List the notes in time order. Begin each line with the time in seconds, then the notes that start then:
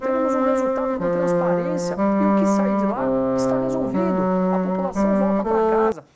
0.00 C4
0.99 F3
1.96 G3
2.95 C3
3.92 F#3
4.94 G3
5.43 A3